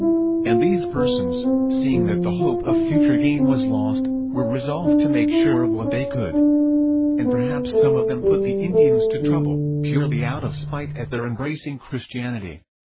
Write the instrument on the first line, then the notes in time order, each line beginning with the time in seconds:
tuba
0.00 E4
0.46 F4
0.95 B3
1.43 C4
1.92 F3
2.39 F4
2.67 E4
2.91 D4
3.38 C4
4.34 C#4
4.84 D4
5.30 E4
5.84 C#4
6.31 D4
7.25 B3
7.72 A3
8.22 G3
8.72 A3
9.19 D3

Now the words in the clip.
And these persons, seeing that the hope of future gain was lost, were resolved to make sure of what they could. And perhaps some of them put the Indians to trouble, purely out of spite at their embracing Christianity.